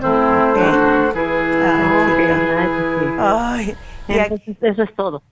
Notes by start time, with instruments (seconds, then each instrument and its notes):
0.00 bassoon A3, clarinet C4, oboe E4, flute C5
0.54 clarinet D4, oboe F#4
1.13 bassoon E3, clarinet E4, oboe G#4, flute B4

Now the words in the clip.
¿Ok? Ay, chica. Ay, pues sí. Ay, eso es todo.